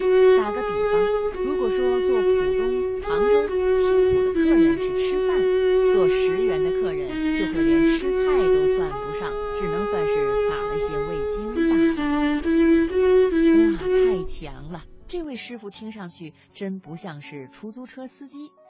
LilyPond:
\new Staff \with { instrumentName = "viola" } { \time 4/4 \tempo 4 = 135 fis'4 gis'2 fis'4~ | fis'2~ fis'8. gis'4 fis'16~ | fis'4.~ fis'16 e'4 fis'4~ fis'16~ | fis'1 |
dis'4 e'4 fis'2 | gis'1~ | gis'2 e'4 d'4 | e'4 fis'4 e'4 fis'4 | }